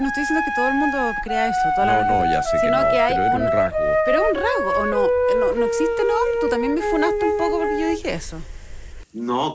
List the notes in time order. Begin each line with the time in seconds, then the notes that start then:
0.00 G#5
1.26 F#5
2.45 E5
3.06 F#5
3.38 E5
3.71 D#5
4.34 C#5
4.92 B4
5.55 A#4
6.78 G#4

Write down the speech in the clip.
no estoy diciendo que todo el mundo crea eso, toda la No, gente- no, ya sé que no, hay pero era un rasgo. Pero es un rasgo, ¿o no? No, no existe, ¿no? Tú también me funaste un poco porque yo dije eso. No,